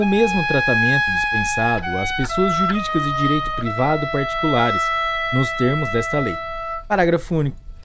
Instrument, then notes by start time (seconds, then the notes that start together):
oboe
0.00 G#5
1.82 F#5
2.29 E5
2.73 D#5
3.64 E5